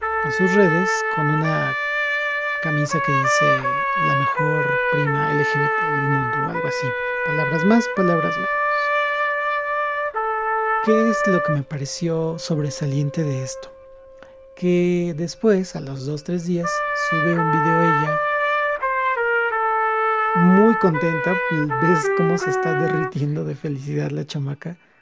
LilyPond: \new Staff \with { instrumentName = "trumpet" } { \time 4/4 \tempo 4 = 83 a'2 d''2 | cis''8 d''8 cis''4 b'4 a'4~ | a'4 b'2 d''4~ | d''2 a'4 d''4 |
c''1~ | c''2. d''4 | a'4 d''4 c''8 ais'8 a'4~ | a'4 b'4 a'8 g'8 fis'4 | }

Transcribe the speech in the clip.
a sus redes con una camisa que dice la mejor prima LGBT del mundo o algo así. Palabras más, palabras menos. ¿Qué es lo que me pareció sobresaliente de esto? Que después, a los 2-3 días, sube un video ella muy contenta, ves cómo se está derritiendo de felicidad la chamaca,